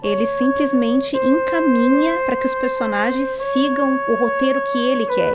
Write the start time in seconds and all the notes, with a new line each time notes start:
0.02 C#5
1.13 C5
3.39 C#5
5.08 B4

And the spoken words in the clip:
Ele simplesmente encaminha para que os personagens sigam o roteiro que ele quer.